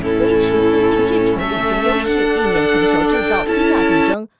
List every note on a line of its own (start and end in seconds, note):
0.00 1.38 A2
0.00 2.06 C#4
0.00 1.40 E4
0.00 1.39 A4
1.39 2.07 A3
1.39 4.14 A4
1.39 2.05 E5
2.05 3.44 D4
2.05 3.45 D4
2.05 3.08 F#5
3.12 3.46 G5
3.47 4.14 C#4
3.47 4.14 E4
3.47 4.14 A5